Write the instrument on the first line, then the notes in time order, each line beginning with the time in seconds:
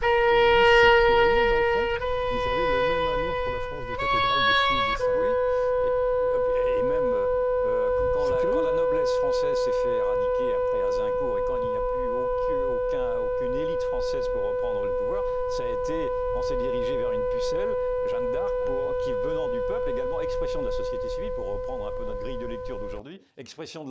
oboe
0.02 A#4
2.00 B4
3.98 C#5
4.99 B4